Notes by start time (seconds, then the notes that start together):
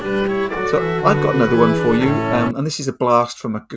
0.00 G3 D4 G4 B4
0.27 E4 C#5
0.49 F#3 F#4 A4 D5
0.76 E3 E5
0.99 D3 B4
1.50 E3 E4 G#4
1.77 D4
1.99 A2 C#4 E4 A4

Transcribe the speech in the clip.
So I've got another one for you, um, and this is a blast from a